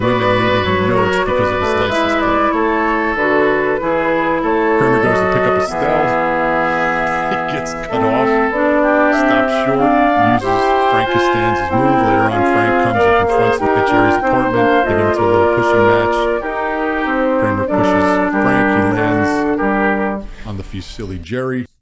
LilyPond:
<<
  \new Staff \with { instrumentName = "flute" } { \time 4/4 \tempo 4 = 95 d''4 cis''4 d''4 e''8 d''8 | cis''4 b'2 cis''4 | dis''4 e''2.~ | e''4. d''4 e''4 f''8~ |
f''8 g''4 gis''4 g''4 f''8~ | f''4. g''4. f''8 dis''8 | d''2 ais'4 c''4 | d''4 ais'4 a'4 ais'4 | }
  \new Staff \with { instrumentName = "oboe" } { \time 4/4 b'4. ais'8 b'2 | a'2 gis'4 a'4~ | a'4 gis'2.~ | gis'8 a'4. g'4. d''8~ |
d''8 c''2~ c''8 ais'8 gis'8~ | gis'8 d''8 c''8 ais'4 c''4. | ais'2 g'2 | a'4 g'4 fis'4 g'4 | }
  \new Staff \with { instrumentName = "clarinet" } { \time 4/4 fis'2. e'4~ | e'4 fis'4 e'2 | fis'4 b2.~ | b8 c'4 d'4. c'4 |
b8 g'4 f'4 e'4 f'8~ | f'8 ais'8 gis'8 g'8 f'8 dis'8 d'8 f'8~ | f'2 dis'2 | d'1 | }
  \new Staff \with { instrumentName = "bassoon" } { \time 4/4 b4 fis4 b8 a8 gis4 | a4 d4 e4 a4 | fis4 e2.~ | e8 a4 b4 c'4 d'8~ |
d'8 e'4 f'4 c'4 cis'8 | c'8 ais4 dis'8 d'8 c'8 ais8 a8 | ais2 dis'4 c'4 | fis4 g4 d4 g4 | }
>>